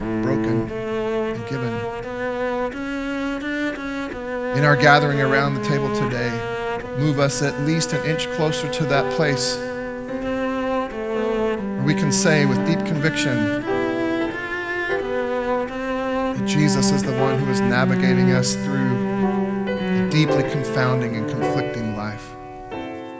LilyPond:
\new Staff \with { instrumentName = "cello" } { \time 4/4 \tempo 4 = 88 a,4 a4 ais4 b4 | cis'4 d'8 cis'8 b4. a8 | gis4 ais4 b2~ | b2. c'4 |
a4 g2 d'4 | e'4 f'4 b4 c'4 | g4 a8 g8 fis4 g4~ | g4 fis8 d8 a4 d4 | }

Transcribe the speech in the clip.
broken, and given. In our gathering around the table today, move us at least an inch closer to that place where we can say with deep conviction Jesus is the one who is navigating us through a deeply confounding and conflicting life.